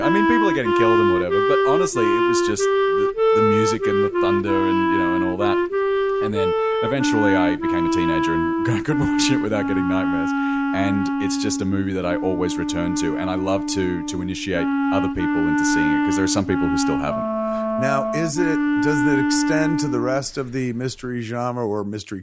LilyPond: \new Staff \with { instrumentName = "clarinet" } { \time 4/4 \tempo 4 = 95 e'4 f'4 g'4 f'4 | g'4 a'4 g'8 f'8 e'4~ | e'8 f'8 g'4 a'4 d'4 | e'2 d'4 cis'4~ |
cis'2. d'4~ | d'2. cis'4 | d'2 cis'4 a4~ | a4 d'2. | }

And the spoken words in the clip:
I mean, people are getting killed and whatever, but honestly, it was just the the music and the thunder and you know and all that. And then eventually, I became a teenager and I could watch it without getting nightmares. And it's just a movie that I always return to, and I love to to initiate other people into seeing it because there are some people who still haven't. Now, is it does it extend to the rest of the mystery genre or mystery